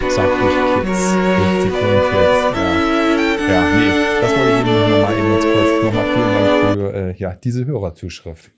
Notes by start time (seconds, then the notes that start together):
0.00 B3 D4 F#4 B4
0.82 F#3 F#4 A#4 C#5
1.69 B3 B4 D5
2.51 C#4 E4 A4 E5
3.17 G5
3.37 D4 F#5
4.21 A3 C#4 E5
4.63 D4 D5
5.07 E4 C#5
5.91 B3 D4 D5
6.35 G#4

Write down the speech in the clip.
Sag ruhig Kids. Kids, die coolen Kids, ja. Ja, nee, das wollte ich eben noch, noch mal eben ganz kurz. Nochmal vielen Dank für äh, ja, diese Hörerzuschrift.